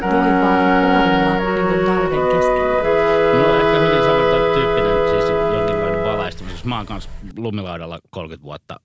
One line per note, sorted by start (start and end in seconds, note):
0.00 2.11 F#3
0.00 1.40 C#4
0.00 2.10 A#4
0.00 1.38 F#5
1.38 2.81 F#4
1.38 2.08 C#5
2.10 2.82 B3
2.10 6.29 B4
2.10 2.82 D#5
2.81 6.30 E3
2.81 6.29 G#4
2.81 6.31 E5